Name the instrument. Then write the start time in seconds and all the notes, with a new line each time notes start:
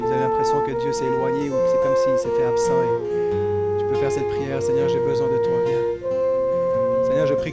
horn
0.00 A4
0.71 A#4
1.50 C5
2.23 A#4
2.98 G#4
4.50 A#4
6.01 C5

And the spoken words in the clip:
vous avez l'impression que Dieu s'est éloigné ou que c'est comme s'il s'est fait absent. Et tu peux faire cette prière. Seigneur, j'ai besoin de toi. Viens. Seigneur, je prie